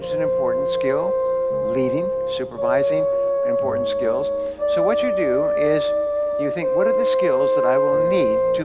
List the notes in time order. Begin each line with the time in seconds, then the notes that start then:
0.00 C5
2.55 C#5
4.58 D5
6.61 C5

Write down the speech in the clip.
is an important skill. Leading, supervising, important skills. So what you do is you think, what are the skills that I will need to